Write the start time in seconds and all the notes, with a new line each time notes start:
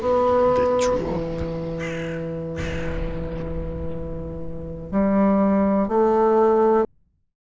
0.00 B3
0.97 E3
4.91 G3
5.88 A3